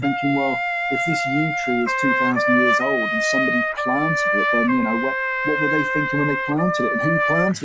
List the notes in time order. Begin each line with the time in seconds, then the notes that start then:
0.02 F5
1.86 C5
2.35 D5
2.79 D#5
3.77 D5
4.68 C5
6.57 D5